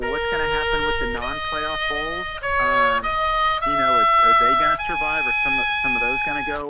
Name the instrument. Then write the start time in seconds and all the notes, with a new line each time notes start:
oboe
0.02 A#4
1.20 D#5
2.42 C#5
3.02 D#5
3.61 E5
4.78 G#5